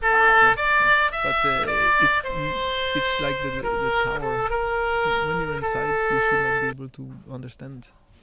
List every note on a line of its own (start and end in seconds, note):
0.02 0.56 A4
0.56 1.11 D5
1.11 1.67 E5
1.67 2.23 D5
2.23 3.63 C5
3.63 4.19 A#4
4.21 4.49 A4
4.49 5.61 A#4
5.61 6.73 A4